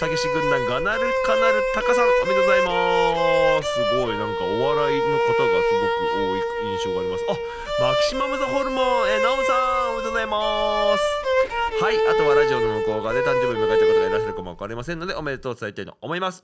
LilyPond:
\new Staff \with { instrumentName = "violin" } { \time 4/4 \tempo 4 = 133 b'2 c''2 | b'4 c''4 ais'4 c''4 | d''4 ais'2.~ | ais'1~ |
ais'4 d''4 c''2~ | c''2. d''4~ | d''4 c''8 ais'8 a'2~ | a'4 b'4 a'2 | }